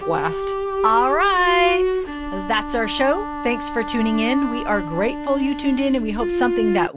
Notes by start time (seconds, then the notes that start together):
0.00 G4
1.34 F#4
2.06 D4
6.19 F4